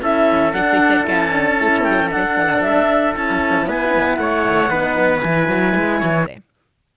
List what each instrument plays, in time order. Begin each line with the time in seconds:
0.00 cello C#4, horn E4, trumpet A4, clarinet E5
0.53 horn D4, cello D4, clarinet F#5
1.02 cello C#4, horn E4, clarinet A5
1.31 horn D4
1.56 horn E4
1.83 clarinet G5
2.11 cello D4, horn D4, clarinet F#5
2.61 clarinet E5
3.13 cello C#4, horn E4, clarinet A5
3.66 cello B3, trumpet B4, clarinet G#5
4.15 cello A3, trumpet C#5, clarinet F#5
4.68 cello B3, horn D#4, trumpet B4
5.20 cello E3, horn E4, clarinet G#5
5.48 cello F#3
5.75 cello G#3
5.98 cello E3, trumpet C#5